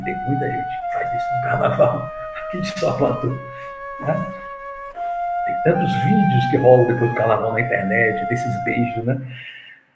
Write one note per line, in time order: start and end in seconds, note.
0.00 0.81 F#5
0.81 1.63 F5
1.66 3.28 D#5
3.28 4.92 C#5
4.93 5.73 F5
5.73 6.54 G5
6.54 7.36 G#5
7.39 9.03 F5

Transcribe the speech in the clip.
tem muita gente que faz isso no carnaval aqui de Salvador. Né? Tem tantos vídeos que rolam depois do carnaval na internet, desses beijos, né?